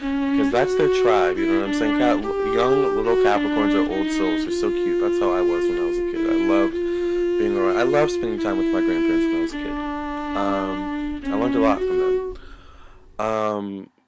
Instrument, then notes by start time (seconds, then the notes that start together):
viola
0.00 C#4
0.51 F#4
1.36 E4
1.64 D4
2.23 G4
3.04 F#4
3.33 D4
3.90 D#4
4.47 F4
6.15 E4
6.71 F4
8.37 E4
9.52 D4
11.22 C#4
11.76 F#4